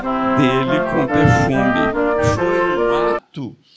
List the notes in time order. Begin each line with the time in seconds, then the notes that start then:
0.00 C3 C4 E4 C5
0.65 F3 A3 F4
0.84 E3 G4
1.07 D3 D4 A4 F5
1.28 C4
1.51 G3 A#3 G4 D#5
1.73 A3 C4
1.92 A#3 D4 F4 D5
2.15 D#4 G4
2.34 F3 F4 A4 C5
2.75 A#3 A#4 D5
3.02 A4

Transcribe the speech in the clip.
dele com perfume. Foi um ato